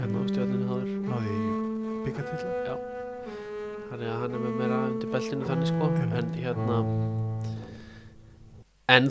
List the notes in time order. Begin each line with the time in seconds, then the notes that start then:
0.00 G3
1.07 A3
2.17 B3
3.26 G#3
4.33 A3
5.45 E3
6.54 A2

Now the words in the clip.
hérna á stjórninu háður náði í byggatilla þannig að hann er með meira undir beltinu þannig sko Einmitt. en hérna en